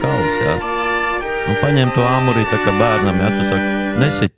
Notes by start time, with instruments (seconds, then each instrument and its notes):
0.00 double bass D4, cello F4, viola A#4, oboe A#5
0.60 double bass A#3, viola D5, oboe A5
1.20 double bass D#4, cello G4, viola A#4, oboe G5
1.53 double bass D4
1.82 double bass C4, viola D#5, oboe A5
2.44 double bass D4, cello F#4, viola D5
3.04 double bass G3, cello D4, viola B4, oboe G5
3.95 oboe F5